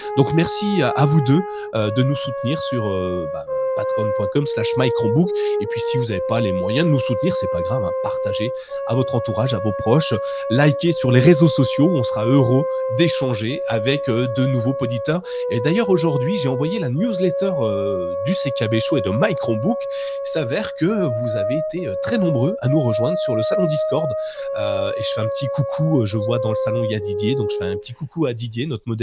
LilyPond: \new Staff \with { instrumentName = "horn" } { \time 4/4 \tempo 4 = 69 gis'2 cis''2 | c''4 ais'4 gis'8 ais'8 c''4~ | c''2 cis''2~ | cis''8 c''2. cis''8~ |
cis''4. b'2 cis''8~ | cis''1 | dis''4 cis''4 dis''2 | cis''2 c''4 gis'4 | }